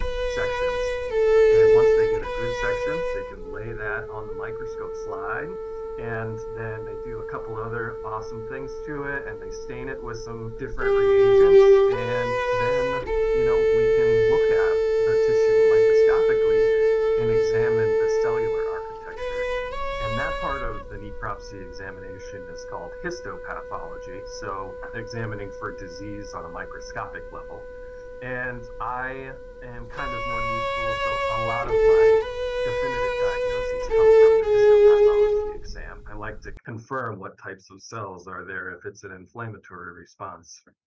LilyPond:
\new Staff \with { instrumentName = "viola" } { \time 4/4 \tempo 4 = 54 b'4 a'4 b'4 a'4~ | a'1~ | a'4.~ a'16 g'4 b'4 a'16~ | a'1~ |
a'4~ a'16 b'8 cis''4 b'4~ b'16~ | b'1~ | b'2. cis''4~ | cis''8 a'8 b'4. a'8 gis'4 | }